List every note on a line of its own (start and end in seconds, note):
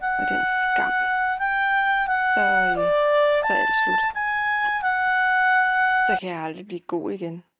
0.00 1.38 F#5
1.38 2.07 G5
2.07 2.75 F#5
2.75 3.42 D5
3.42 4.11 A5
4.14 4.82 G#5
4.82 6.19 F#5